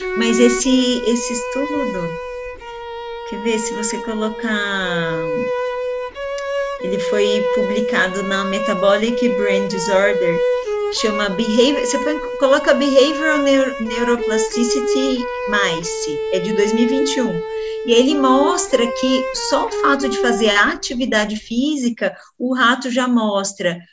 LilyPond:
\new Staff \with { instrumentName = "violin" } { \time 4/4 \tempo 4 = 93 fis'4 b'2. | ais'2.~ ais'8 b'8~ | b'4. cis''4 b'4.~ | b'8 cis''4. b'4 ais'8 b'8~ |
b'8 gis'8 cis''8 b'2 cis''8~ | cis''4. b'8 a'8 gis'4 b'8~ | b'8 a'2.~ a'8 | g'4 c''4 ais'8 gis'8 g'4 | }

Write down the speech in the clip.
mas esse, esse estudo, quer ver se você colocar. Ele foi publicado na Metabolic Brain Disorder, chama behavior, você põe, coloca behavioral neuroplasticity mice, é de 2021. E ele mostra que só o fato de fazer atividade física, o rato já mostra